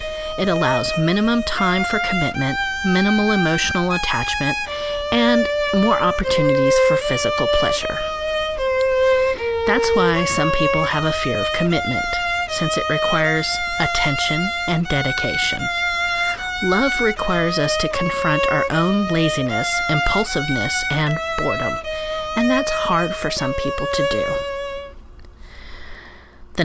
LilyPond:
\new Staff \with { instrumentName = "violin" } { \time 4/4 \tempo 4 = 77 dis''2 f''4 g''4~ | g''4 gis''4 d''2 | c''4 d''4 dis''4 c''4 | ais'4 cis''4 dis''4 f''4 |
dis''4 f''2 fis''4 | f''4 fis''4 dis''4 cis''4 | dis''4 f''4 fis''4 e''4 | dis''2 cis''2 | }